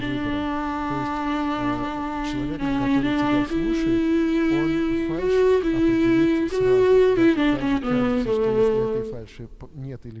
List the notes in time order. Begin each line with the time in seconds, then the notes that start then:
0.00 D4
2.59 C#4
3.03 D4
3.50 E4
5.18 F#4
5.62 E4
6.51 F#4
7.16 E4
7.36 D4
7.60 C#4
7.82 B3
8.25 A3